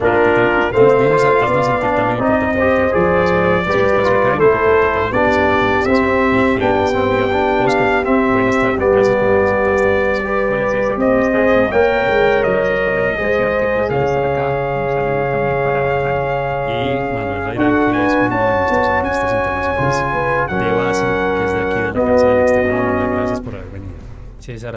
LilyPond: <<
  \new Staff \with { instrumentName = "trumpet" } { \time 4/4 \tempo 4 = 82 ais'4 f''2 dis''4 | d''2 c''4 d''4 | e''4 g''4. f''8 e''4 | d''2. dis''4 |
g''4 dis''2 f''4~ | f''1 | fis''8 gis''8 a''4 gis''2 | fis''2 dis''2 | }
  \new Staff \with { instrumentName = "horn" } { \time 4/4 f'4 c''4 d''4. c''8~ | c''4 b'4 a'4 g'4~ | g'1~ | g'2 b'4 c''4 |
cis''2 c''4 cis''4~ | cis''1 | a'8 b'8 cis''2~ cis''8 b'8 | ais'2 fis'2 | }
  \new Staff \with { instrumentName = "trombone" } { \time 4/4 d'4 c'8 f'4 d'8 dis'8 g'8 | gis'4 g'8 f'8 e'4 d'4 | c'4 d'8 c'8 d'4 c'4 | b2 g'4. gis'8 |
ais'2 gis'2~ | gis'1 | fis'2. f'4 | cis'2 b4 cis'4 | }
  \new Staff \with { instrumentName = "tuba" } { \time 4/4 ais4 a4 b4 c'4 | f4 g4 a4 b4 | c'4 b2 c'4 | g2. c'4 |
ais8 gis8 fis4 gis4 cis4~ | cis2. cis'4 | d'4 cis'8 b8 cis'4 cis4 | fis2 b2 | }
>>